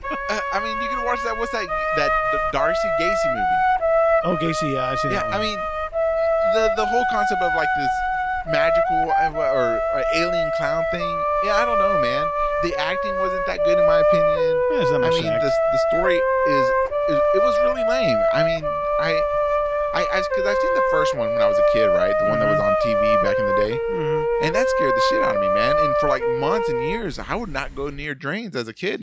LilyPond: \new Staff \with { instrumentName = "flute" } { \time 4/4 \tempo 4 = 71 cis''2 dis''4 e''4 | fis''8 e''8 dis''2 e''4 | fis''2 e''8 fis''16 g''16 e''4~ | e''4 d''2 cis''4 |
d''4 b'4 e''4 c''4 | d''4 e''4 d''2 | c''4 d''4 dis''4 d''8 c''8 | ais'4 c''4 d''4 ais'4 | }